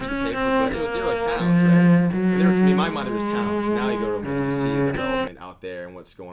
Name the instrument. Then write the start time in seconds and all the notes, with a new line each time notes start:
cello
0.00 C#4
0.33 C4
0.73 A#3
1.39 F3
2.12 F#3
2.83 G#3
4.23 C#3
4.96 C4